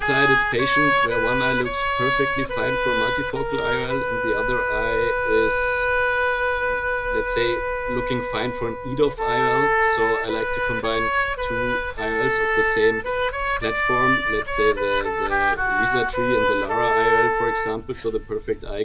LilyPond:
\new Staff \with { instrumentName = "oboe" } { \time 4/4 \tempo 4 = 108 gis'4 cis''4 b'4 cis''4~ | cis''8 b'4. ais'4 b'4~ | b'1~ | b'1~ |
b'8 a'2 b'4 cis''8~ | cis''8 b'4 a'2 b'8 | cis''8 d''4. cis''8 b'8 a'8 g'8 | fis'4 b'4 a'2 | }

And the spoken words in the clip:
side, it's patient where one eye looks perfectly fine for multifocal IOL, and the other eye is, let's say, looking fine for an EDOF IOL. So I like to combine two IOLs of the same platform. Let's say the the LISA tri and the Lara IOL, for example. So the perfect eye